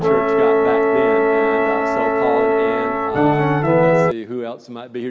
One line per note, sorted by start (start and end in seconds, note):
0.00 3.12 A3
0.00 3.13 C#4
0.00 3.88 A4
0.00 3.14 E5
3.13 3.62 D3
3.13 3.37 D4
3.13 3.63 F#5
3.37 3.62 C#4
3.62 4.11 E3
3.62 4.11 B3
3.62 4.11 E5
3.89 4.11 G#4